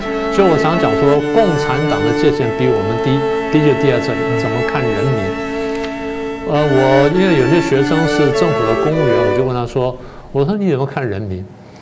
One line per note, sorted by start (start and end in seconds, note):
0.00 1.19 A3
0.00 1.19 C#4
0.00 8.02 A4
0.00 1.18 E5
1.18 2.38 D3
1.18 2.37 D4
1.18 2.37 F#5
2.38 6.54 A3
2.38 6.53 C#4
2.38 6.54 E5
6.53 7.13 D4
6.53 7.13 F#5
7.13 7.72 C#4
7.13 7.72 E4
7.13 7.73 A5
7.73 8.02 D4
7.73 8.33 D4
7.73 8.33 F#5
8.02 8.62 A4
8.02 8.32 D5
8.32 8.92 A3
8.32 8.91 C#5
8.32 8.92 E5
8.62 8.92 G4
8.91 9.51 B3
8.91 9.53 F#4
8.91 9.50 B4
8.91 9.51 D5